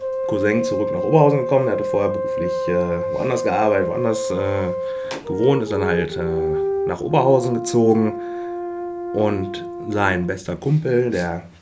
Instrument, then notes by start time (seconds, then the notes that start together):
horn
0.00 C5
5.25 A#4
5.64 G#4
6.09 G4
6.98 F4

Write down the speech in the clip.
Cousin zurück nach Oberhausen gekommen. Der hatte vorher beruflich äh, woanders gearbeitet, woanders äh, gewohnt, ist dann halt äh, nach Oberhausen gezogen. Und sein bester Kumpel, der